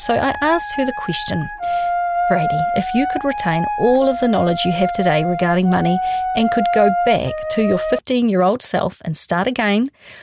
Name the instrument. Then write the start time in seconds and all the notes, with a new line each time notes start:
flute
0.00 G#5
1.59 F5
2.78 F#5
3.17 G#5
3.99 F5
5.60 F#5
6.37 F5
7.21 D#5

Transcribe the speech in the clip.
So I asked her the question Bradie, if you could retain all of the knowledge you have today regarding money and could go back to your 15 year old self and start again,